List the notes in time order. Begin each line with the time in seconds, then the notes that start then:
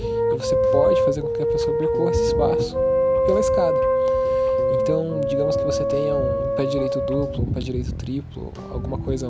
0.00 A#4
0.39 C5
1.19 A#4
2.72 C5
5.08 C#5